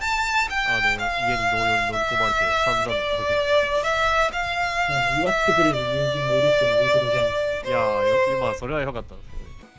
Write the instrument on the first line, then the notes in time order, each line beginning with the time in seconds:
violin
0.00 A5
0.49 G5
0.99 F5
1.92 E5
2.88 D5
3.83 E5
4.32 F5
5.26 E5
5.72 D5
7.64 C5